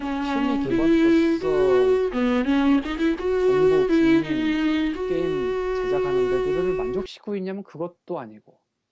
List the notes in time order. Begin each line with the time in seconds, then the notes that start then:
0.00 C#4
0.70 E4
1.41 F#4
2.12 B3
2.44 C#4
2.84 D#4
2.98 E4
3.19 F#4
3.88 E4
4.23 D#4
4.94 F#4